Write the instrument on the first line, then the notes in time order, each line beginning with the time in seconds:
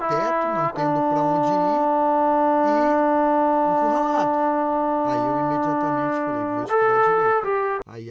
trombone
0.00 E4
0.75 D4
6.69 A4
7.43 G4